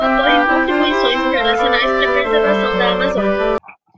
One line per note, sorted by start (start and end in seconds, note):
0.00 0.22 C4
0.00 0.67 G4
0.00 0.22 E5
0.22 0.47 B3
0.22 0.46 D4
0.22 0.44 F5
0.45 0.68 C4
0.45 0.68 E4
0.45 1.33 G5
0.67 0.88 D4
0.67 0.90 F4
0.67 1.57 C5
0.88 1.10 E4
0.88 1.13 G4
1.13 1.36 C4
1.13 1.35 E4
1.33 1.57 A3
1.33 1.78 F5
1.40 1.83 A4
1.57 1.79 B3
1.57 2.23 D5
1.80 2.03 C4
1.80 2.25 G4
1.80 2.70 E5
2.04 2.23 B3
2.23 2.44 A3
2.23 3.16 A4
2.23 3.13 C5
2.44 2.67 G3
2.72 3.15 F#3
2.72 3.58 D5
3.15 3.37 G3
3.15 3.58 G4
3.15 3.58 B4
3.38 3.58 A3